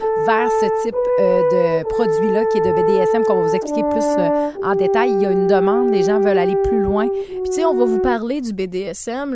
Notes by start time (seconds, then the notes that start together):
0.00 A4
0.92 B4
1.83 A4
3.62 D4
4.55 G4
7.28 F#4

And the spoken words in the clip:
vers ce type euh, de produit-là qui est de BDSM qu'on va vous expliquer plus euh, en détail. Il y a une demande, les gens veulent aller plus loin. Puis tu sais, on va vous parler du BDSM.